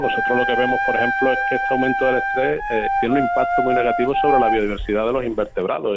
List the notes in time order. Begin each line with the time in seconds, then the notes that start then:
0.00 G5
2.57 G#5
2.81 G5
3.08 F5
4.11 G5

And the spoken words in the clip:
Nosotros lo que vemos, por ejemplo, es que este aumento del estrés eh, tiene un impacto muy negativo sobre la biodiversidad de los invertebrados.